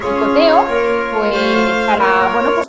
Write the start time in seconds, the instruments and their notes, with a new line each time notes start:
0.00 double bass C#4, trombone F4, clarinet G#4, violin C#5
0.67 double bass A#3, clarinet A#4
1.32 double bass A3, clarinet C5, violin F5
1.99 double bass A#3, clarinet A#4, violin C#5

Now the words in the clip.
picoteo, pues para, bueno, pues